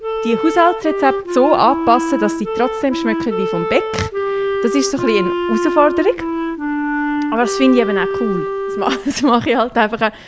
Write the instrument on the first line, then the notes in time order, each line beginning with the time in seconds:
clarinet
0.00 A4
0.82 G4
1.24 F4
1.62 E4
2.42 A4
2.88 E4
3.28 A4
4.11 G4
4.96 F4
6.16 E4
6.56 D4
7.40 G4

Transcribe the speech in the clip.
die Haushaltsrezepte so anpassen, dass sie trotzdem schmecken wie vom Bäck, das ist so ein bisschen eine Herausforderung. Aber das finde ich eben auch cool. Das mache, das ich halt einfach